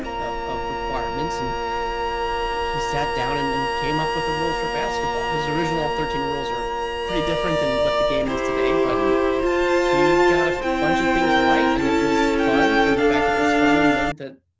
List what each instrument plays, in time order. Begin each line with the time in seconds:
0.00 cello A#3, viola F4, violin C#5 A#5
7.08 violin D5
8.25 cello E4, viola G4, violin C5
9.41 viola F4, cello F4, violin A5
10.61 cello C4, viola E4, violin G5
11.20 violin A#4
11.77 cello C#4, violin A4 A5
12.38 violin G5
12.97 viola D4, cello D4, violin F5